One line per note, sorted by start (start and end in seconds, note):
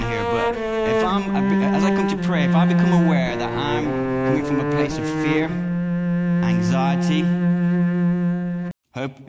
0.00 0.54 A#3
0.54 1.09 A3
1.10 2.16 G3
2.16 3.25 F3
3.28 3.83 A#2
3.84 4.39 C3
4.40 4.88 D3
4.88 5.43 D#3
5.48 8.71 F3